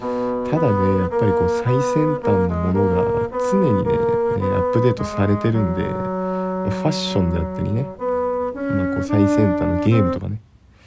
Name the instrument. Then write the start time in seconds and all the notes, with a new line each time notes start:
bassoon
0.00 B2
0.54 B3
1.10 A#3
1.64 B3
2.22 A#3
2.48 G#3
2.73 A#3
3.31 B3
3.84 A#3
4.39 B3
4.97 G#3
5.52 F#3
7.97 B3
8.53 C#4
9.07 D4
9.90 C4